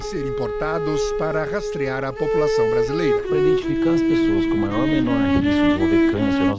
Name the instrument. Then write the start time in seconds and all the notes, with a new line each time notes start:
viola
0.00 G#4
2.16 A4
2.88 G#4
3.24 F#4
3.63 E4
4.70 D#4
5.06 C#4
5.42 D4
5.78 E4
6.18 C#4